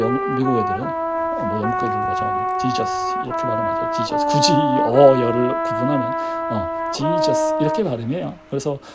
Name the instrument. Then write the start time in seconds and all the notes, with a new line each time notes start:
trombone
0.00 G4
0.44 F#4
0.82 E4
1.62 F#4
3.29 E4
4.09 D4
4.93 E4
7.01 D#4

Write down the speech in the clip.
영, 미국 애들은. 어, 뭐 영국 애들도 마찬가지로 Jesus 이렇게 발음하죠. Jesus 굳이 어열을 구분하면 어 Jesus 이렇게 발음해요. 그래서